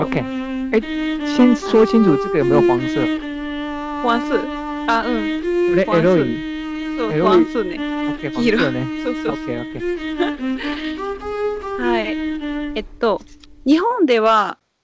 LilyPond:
\new Staff \with { instrumentName = "viola" } { \time 4/4 \tempo 4 = 150 c'2 dis'4 d'4 | g'2 f'4 dis'4 | d'1~ | d'8 dis'4 f'4 dis'4.~ |
dis'2.~ dis'8 d'8~ | d'8 dis'2.~ dis'8~ | dis'8 f'8 dis'8 d'8 c'8 d'8 dis'8 g'8 | gis'4 g'8 f'8 dis'4 d'4 | }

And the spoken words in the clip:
，OK。哎，先说清楚啊这个有没有嗯黄色？関数あ、うん。これ黄色 L い。そう、エロい関数ね。OK 黄黄色色ね。そうそう。OK OK。はい。えっと、日本では、